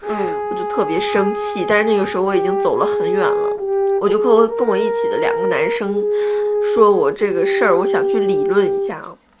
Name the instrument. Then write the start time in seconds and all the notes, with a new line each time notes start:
horn
0.02 G#4
2.24 G4
2.68 G#4
3.58 G4
4.05 G#4
4.48 A#4
5.82 G#4
7.19 G4